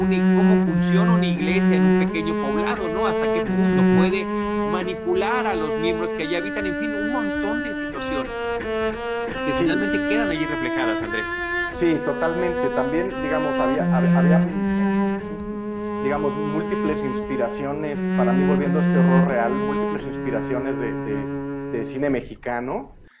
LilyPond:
\new Staff \with { instrumentName = "cello" } { \time 4/4 \tempo 4 = 87 fis4 f4 fis4 gis4 | a4 fis4 gis4 a4~ | a4 d'2~ d'8 c'8 | ais8 a8 ais8 c'8 d'4 e'4 |
f'4 b2 c'4 | f4 g4 gis2~ | gis2 fis4 f4 | gis4 cis2. | }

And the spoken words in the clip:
cómo funciona una iglesia en un pequeño poblado, ¿no? Hasta qué punto puede manipular a los miembros que allí habitan, en fin, un montón de situaciones que finalmente quedan allí reflejadas, Andrés. Sí, totalmente. También, digamos, había, había, digamos, múltiples inspiraciones, para mí volviendo a este horror real, múltiples inspiraciones de, de cine mexicano